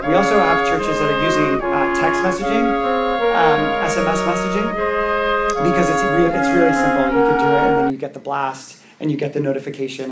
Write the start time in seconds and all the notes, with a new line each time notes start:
0.00 C#3 G#4 C#5 F5
0.78 G#3 C5
0.84 D#5
1.21 F#4
1.59 C#3 F4 G#4 C#5
2.37 C#4 G#4 C#5 F5
2.82 C4
3.18 A#3 A#4
3.56 G#3
3.94 F#3 D#5
4.73 G#3 G#4 C5
5.54 C#3 C#5 F5
6.31 C#4 G#4
6.74 C4
7.10 A#3 A#4 F#5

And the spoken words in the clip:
We also have churches that are using uh, text messaging, um, SMS messaging, because it's, re- it's really simple. You could do it and then you get the blast and you get the notification